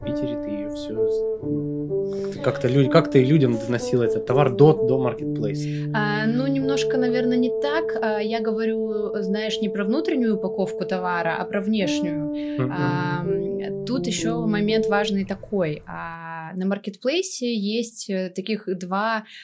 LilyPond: \new Staff \with { instrumentName = "tuba" } { \time 4/4 \tempo 4 = 127 d'2 a4 d4 | g4 cis'4 d'4. cis'8 | b8 a8 g4 a4 d4~ | d2 a2~ |
a1~ | a1~ | a4 d'2 d4 | g4. f8 e4 a4 | }